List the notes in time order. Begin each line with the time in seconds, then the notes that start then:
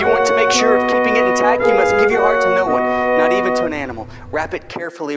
0.00 A#3 F#4 C#5 F#5
0.52 B3 B4 D#5
1.59 A#3 G#4 F5
1.89 G#3
2.10 A#3 F#4 C#5 F#5
2.66 B3 B4 D#5